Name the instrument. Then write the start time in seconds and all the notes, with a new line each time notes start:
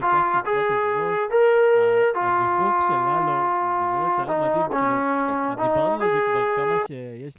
trombone
0.01 F4
0.45 G#4
1.30 A#4
2.14 F4
4.27 D#4
4.72 C#4
5.57 D#4
6.00 G#4